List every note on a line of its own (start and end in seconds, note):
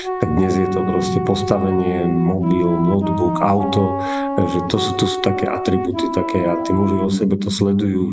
0.00 2.35 F#4
2.37 2.96 E4
2.97 3.53 D#4
3.53 4.71 C#4
4.71 5.88 F#4
5.89 7.06 E4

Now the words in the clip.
tak dnes je to proste postavenie, mobil, notebook, auto, že to sú, to sú také atribúty, také a tí muži o sebe to sledujú,